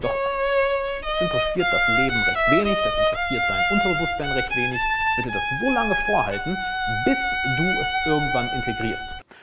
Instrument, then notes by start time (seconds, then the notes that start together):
violin
0.02 C#5
1.02 D#5
1.59 F5
2.09 F#5
2.35 E5
2.65 D#5
3.15 F5
4.23 F#5
4.50 G#5
4.72 A5
5.28 G#5
6.30 F#5